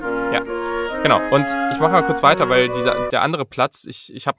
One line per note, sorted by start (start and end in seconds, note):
0.00 0.45 A#2
0.00 0.45 C#4
0.00 0.44 F4
0.00 0.45 A#4
0.45 0.89 A#3
0.45 0.89 F4
0.45 1.11 A#4
0.45 0.88 C#5
0.88 1.31 C4
0.88 1.33 D#4
0.88 1.32 D#5
1.13 1.79 G#4
1.31 1.76 C#4
1.31 2.22 C#4
1.31 1.75 F5
1.75 2.22 A#3
1.75 2.23 F#4
1.75 2.20 F#5
2.21 2.67 F#3
2.21 3.10 F#4
2.21 2.64 A#4
2.21 2.65 C#5
2.64 3.09 B4
2.64 3.10 D5
2.70 3.10 B3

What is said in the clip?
Ja, Genau, und ich mache mal kurz weiter, weil dieser, der andere Platz, ich, ich habe